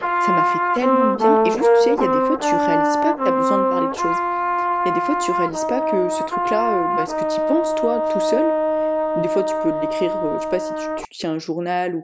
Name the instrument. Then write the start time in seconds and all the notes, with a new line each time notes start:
trombone
0.01 F4
0.81 C4
1.18 A3
1.58 A#3
1.99 C4
2.39 D4
3.17 C4
3.97 F4
5.52 D#4
6.30 F4
7.08 D#4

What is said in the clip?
ça m'a fait tellement de bien. Et juste, tu sais, il y a des fois, tu réalises pas que tu as besoin de parler de choses. Il y a des fois, tu réalises pas que ce truc-là, euh, bah, que tu penses, toi, tout seul, des fois, tu peux l'écrire, euh, je sais pas si tu, tiens un journal ou